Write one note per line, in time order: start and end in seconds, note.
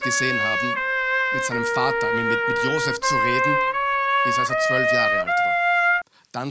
0.01 0.75 C#5
0.75 1.50 C5
1.50 3.00 A#4
3.02 3.73 C5
3.73 4.48 C#5
4.49 5.24 D#5
5.26 6.01 F5